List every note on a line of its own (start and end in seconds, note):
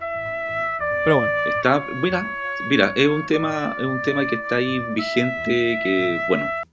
0.00 0.80 E5
0.80 1.62 D5
1.62 3.29 C#5
3.32 4.97 D5
4.97 6.63 E5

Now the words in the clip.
Pero bueno, Está, mira, mira, es un tema, es un tema que está ahí vigente, que bueno,